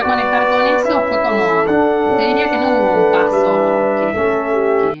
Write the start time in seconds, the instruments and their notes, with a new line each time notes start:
0.00 tuba B3, trombone F#4, horn B4, trumpet D5
0.83 tuba C#4, trombone E4, trumpet E5
1.27 horn A4
1.66 tuba D4, trombone D4, trumpet F#5
2.10 tuba C#4
2.50 tuba B3, horn B4
2.93 tuba A3
3.30 tuba G3, trumpet E5
4.13 tuba A3, trombone C#4, horn A4
4.52 horn G4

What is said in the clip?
a conectar con eso, fue como, te diría que no hubo un paso que,